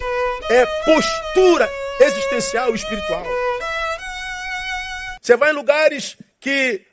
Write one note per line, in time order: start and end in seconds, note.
0.00 0.40 B4
0.41 0.81 D#5
0.82 1.21 E5
1.21 1.60 D#5
1.60 2.79 C#5
2.79 3.19 D#5
3.24 3.60 B4
3.60 3.98 E5
3.98 5.17 F#5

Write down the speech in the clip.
é postura existencial e espiritual. Você vai em lugares que.